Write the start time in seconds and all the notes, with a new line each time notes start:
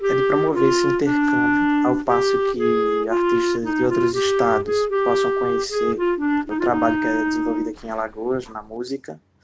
0.00 G4
0.52 F4
1.02 D4
2.06 G4
2.56 G#4
3.07 F4
3.62 D#4
3.87 F4
4.13 G4
4.64 G#4
4.89 G4
5.69 G#4
5.96 F4
6.17 D4
6.47 D#4
6.59 F4
6.69 D#4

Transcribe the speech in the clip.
é de promover esse intercâmbio, ao passo que artistas de outros estados possam conhecer o trabalho que é desenvolvido aqui em Alagoas, na música,